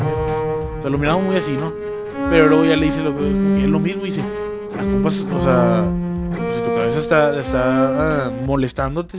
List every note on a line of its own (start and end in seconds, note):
0.00 1.05 D#3
1.08 2.12 G#3
2.12 3.16 C#4
3.16 4.22 G3
4.22 4.74 G#3
4.76 5.29 G3
5.30 6.35 F3
6.37 7.41 A#3
7.41 8.46 C4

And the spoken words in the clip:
pedo. O sea, lo miramos muy así, ¿no? Pero luego ya le dice lo que es como que es lo mismo y dice, ocupas, o sea, pues si tu cabeza está, está ah, molestándote,